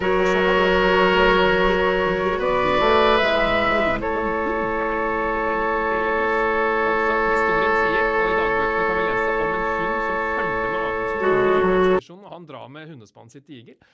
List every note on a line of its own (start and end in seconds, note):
0.00 2.39 F#3
0.00 3.19 F#4
0.00 2.39 A#4
0.00 2.41 C#5
2.39 2.79 B3
2.39 3.99 B4
2.39 3.17 D5
2.79 3.19 A3
3.17 4.00 G#3
3.17 11.19 E4
3.17 3.97 E5
4.00 11.21 A3
4.00 11.99 A4
4.00 11.99 C#5
11.20 11.61 G#3
11.20 11.99 F#4
11.62 11.99 F#3